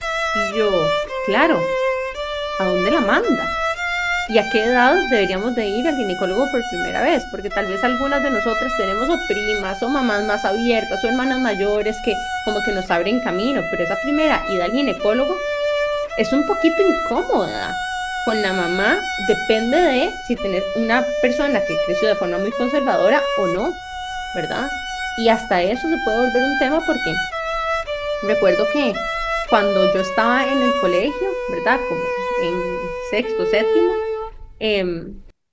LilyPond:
\new Staff \with { instrumentName = "violin" } { \time 4/4 \tempo 4 = 56 e''8 d''8 c''4 d''4 e''8 f''8 | g''4 fis''2 e''4~ | e''8 fis''8 g''2 fis''4 | e''2 d''4 e''4 |
fis''2. d''4~ | d''4 cis''4 fis''2 | g''4 fis''8 e''8 d''4 e''8 d''8 | cis''4 b'2 a'4 | }